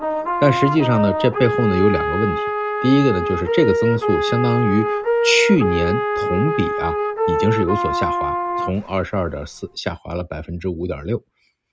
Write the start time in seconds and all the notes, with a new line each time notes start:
0.00 D#4
0.25 F4
0.79 D#4
1.33 G#4
3.45 A#4
4.00 G#4
5.04 A#4
5.59 G#4
7.16 A4
7.67 F4